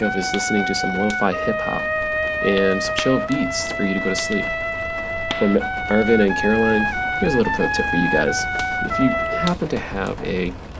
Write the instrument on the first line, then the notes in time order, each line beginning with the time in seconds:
trumpet
0.00 F#5
1.31 D#5
3.27 E5
5.59 F#5
6.27 G#5
6.92 F#5
7.23 G#5
7.44 A5
7.59 G#5
8.25 F#5
8.89 E5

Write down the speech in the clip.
of is listening to some lo fi hip hop and some chill beats for you to go to sleep. For Marvin and Caroline, here's a little pro tip for you guys. If you happen to have a